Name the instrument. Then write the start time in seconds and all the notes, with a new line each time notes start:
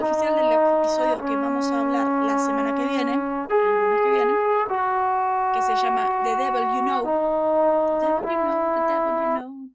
trombone
0.00 D#4
1.18 C#4
3.49 G#4
4.68 F#4
7.04 D#4
8.23 E4